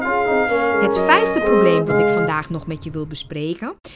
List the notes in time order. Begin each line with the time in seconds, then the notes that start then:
0.00 C#4 F4 F5
0.06 G#4
0.25 C4 D#4
0.47 A#3 C#4 A#4
0.71 G#3
0.93 F#3 D#5
1.40 G#3 C4 G#4
1.85 C#3 G#3 F5